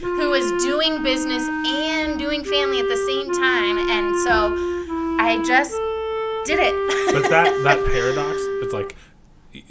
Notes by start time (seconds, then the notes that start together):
0.00 F4
0.80 D#4
2.44 G4
3.25 F4
4.85 E4
5.68 A4
6.48 G4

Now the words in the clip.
who was doing business and doing family at the same time, and so I just did it. But that that paradox, it's like,